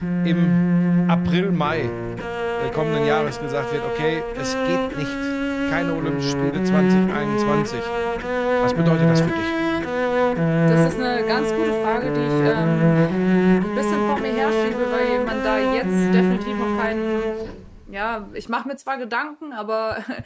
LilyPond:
\new Staff \with { instrumentName = "cello" } { \time 4/4 \tempo 4 = 110 f2. ais,4 | ais4 a4 ais2 | c'4 cis'2 cis4 | fis4 gis4 ais4 b4 |
e4 e'4 b4 e4 | a2 d4 e4 | fis4 gis4 a4 b4 | c'4 fis4 gis4 a4 | }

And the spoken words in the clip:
im April, Mai kommenden Jahres gesagt wird, okay, es geht nicht, keine Olympischen Spiele 2021, was bedeutet das für dich? Das ist eine ganz gute Frage, die ich ähm, ein bisschen vor mir herschiebe, weil man da jetzt definitiv noch keinen. Ja, ich mache mir zwar Gedanken, aber